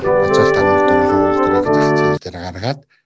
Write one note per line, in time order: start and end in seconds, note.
0.00 0.28 G3
0.00 0.27 B3
0.00 1.64 G4
0.00 1.08 D5
0.27 0.56 A3
0.27 0.54 C4
0.57 0.84 B3
0.57 1.35 D4
0.84 1.10 C4
1.08 1.64 D4
1.08 1.62 A4
1.35 1.48 C4
1.50 1.63 B3
1.63 2.17 D3
1.63 2.17 A3
1.63 2.17 F#4
1.63 2.17 D5